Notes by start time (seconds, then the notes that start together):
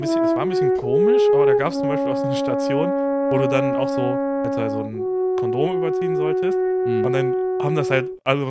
0.00 E4
0.39 F#4
0.81 G#4
1.63 C#4
4.92 F#4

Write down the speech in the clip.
bisschen, das war ein bisschen komisch, aber da gab es zum Beispiel auch so eine Station, wo du dann auch so, also, also ein Kondom überziehen solltest. Hm. Und dann haben das halt alle